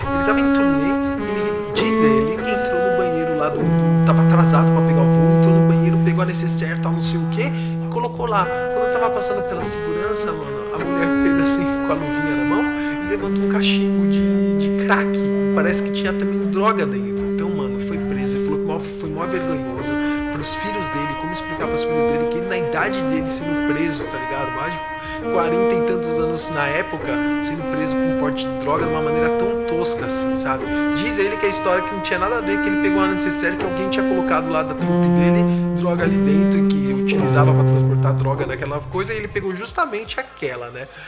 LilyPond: \new Staff \with { instrumentName = "double bass" } { \time 4/4 \tempo 4 = 50 cis'4 gis8 a8 b4 e4~ | e2. b4 | gis4 cis'4 d'4 g4~ | g1 |
c'8 d'8 dis'4 ais4 c'8 d'8 | dis'4 ais4 dis'8 d'8 c'4 | ais4 c'8 d'8 dis'4 d'4 | c'4 f4 g4 c4 | }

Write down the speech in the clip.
Ele tava em turnê, ele diz ele que entrou no banheiro lá do. do tava atrasado para pegar o voo, entrou no banheiro, pegou a necessaire, tal, não sei o que, e colocou lá. Quando eu tava passando pela segurança, mano, a mulher pega assim com a luvinha na mão e levanta um cachimbo de, de crack. E parece que tinha também droga dentro. Então, mano, foi preso e falou que foi mó vergonhoso pros filhos dele. Como explicar pros filhos dele que ele, na idade dele, sendo preso, tá ligado? Mais de 40 e tantos anos na época, sendo preso com porte de droga de uma maneira tão tosca assim, sabe? Diz ele que a história que não tinha nada a ver, que ele pegou uma necessária que alguém tinha colocado lá da trupe dele, droga ali dentro, que utilizava para transportar droga naquela coisa, e ele pegou justamente aquela, né?